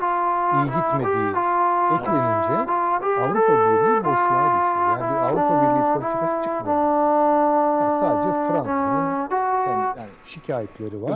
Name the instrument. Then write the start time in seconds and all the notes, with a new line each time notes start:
trombone
0.00 F4
0.67 E4
1.03 G4
1.34 F4
2.05 E4
2.67 F4
3.02 G4
3.34 A4
4.04 F4
4.99 E4
5.35 D4
6.00 E4
6.65 D4
8.64 C#4
9.30 F#4